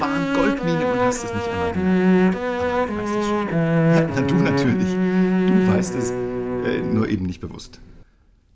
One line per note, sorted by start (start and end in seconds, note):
0.00 0.57 C#4
0.57 1.16 B3
1.16 1.74 A#3
1.74 2.33 F#3
2.33 2.88 B3
2.88 3.47 G#3
3.51 4.08 E3
4.08 4.67 C#3
4.67 5.85 F#3
5.86 7.03 B2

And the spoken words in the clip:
wahren Goldmine und hast es nicht einmal gemerkt. Aber wer weiß das schon? Ja, na du natürlich. Du weißt es, äh, nur eben nicht bewusst.